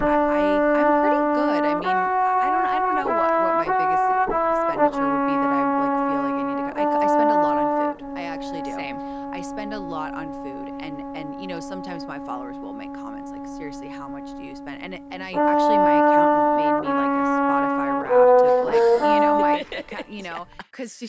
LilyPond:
\new Staff \with { instrumentName = "trombone" } { \time 4/4 \tempo 4 = 98 d'2. fis'4~ | fis'4 e'4 fis'4 e'8. d'16 | cis'2. d'4~ | d'4 cis'2.~ |
cis'1~ | cis'1~ | cis'4 d'2~ d'8 cis'8~ | cis'4. b4 ais8 d'4 | }